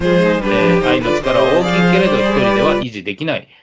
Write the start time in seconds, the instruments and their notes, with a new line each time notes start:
0.00 cello F3, viola F4, violin G#4 C5
0.20 viola D#4
0.41 cello G3, viola D4, violin G4 B4
0.61 cello F3
0.80 cello D#3, viola D#4, violin C5
1.00 cello D3, viola F4, violin B4 D5
1.22 cello C3, viola G4, violin C5 D#5
1.60 cello F3, viola G#4, violin D5 F5
1.80 violin C5
2.02 cello G3, viola G4, violin D5
2.23 viola G#4
2.42 viola G4, violin B4
2.63 viola F4